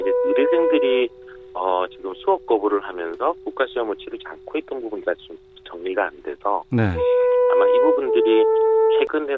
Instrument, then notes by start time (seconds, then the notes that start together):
horn
0.00 B4
1.07 F#4
6.94 B4
8.05 A4